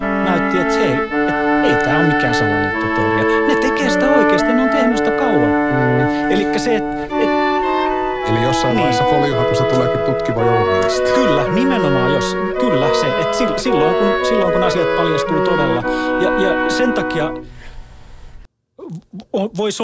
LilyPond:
<<
  \new Staff \with { instrumentName = "flute" } { \time 4/4 \tempo 4 = 110 e''2 fis''2~ | fis''4 cis''2 d''4 | e''4 fis''2.~ | fis''4 a''2 gis''4 |
fis''4 e''2 fis''8 e''8 | dis''4 cis''2 dis''4 | e''4 fis''8 e''8 dis''4 cis''4~ | cis''4 b'2. | }
  \new Staff \with { instrumentName = "oboe" } { \time 4/4 a'1~ | a'1~ | a'1~ | a'4 d''4 c''8 b'4.~ |
b'2. cis''4 | b'4 ais'2 b'4~ | b'4 cis''4. b'4. | ais'4 fis'2. | }
  \new Staff \with { instrumentName = "clarinet" } { \time 4/4 cis'2 d'2~ | d'4 e'2 d'4~ | d'8 cis'8 d'2.~ | d'4 fis'2~ fis'8 e'8~ |
e'8 dis'8 gis'2 fis'4~ | fis'1 | gis'4 fis'4. gis'16 a'16 gis'4 | fis'8 e'8 dis'2. | }
  \new Staff \with { instrumentName = "bassoon" } { \time 4/4 g4 a4 d2~ | d4 a2 fis8 d8 | a4 d2.~ | d4 d'4 dis'4 e'4 |
b4 e2 ais4 | b4 fis2 b8 ais8 | gis4 ais4 b4 e4 | fis4 b,2. | }
>>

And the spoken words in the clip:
näytti, että hei, ei tämä ole mikään salaliittoteoria. Ne tekee sitä oikeasti ja ne on tehnyt sitä kauan. Mm. Eli se, että et, Eli jossain niin. vaiheessa foliohatusta tuleekin tutkiva journalisti. Kyllä, nimenomaan jos, kyllä se, että silloin kun, silloin kun asiat paljastuu todella. Ja, ja sen takia voisi